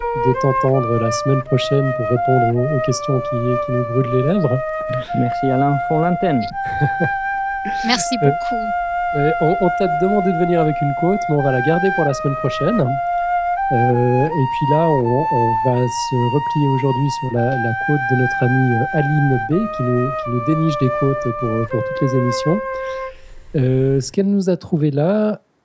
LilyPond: \new Staff \with { instrumentName = "flute" } { \time 4/4 \tempo 4 = 83 ais'8 c''8 d''4 dis''4 f''8 dis''8 | d''2 dis''4 f''4~ | f''4 g''2 f''4~ | f''2.~ f''8. g''16~ |
g''8. dis''4 f''4 g''8 gis''8 ais''16~ | ais''8. a''4 ais''2~ ais''16 | g''2. dis''4 | d''2 c''2 | }